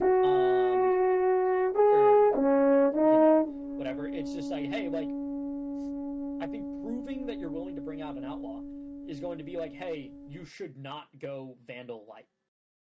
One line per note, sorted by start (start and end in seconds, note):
0.01 1.74 F#4
1.74 2.33 G#4
2.35 2.93 C#4
2.93 3.46 D#4
3.46 10.45 C#4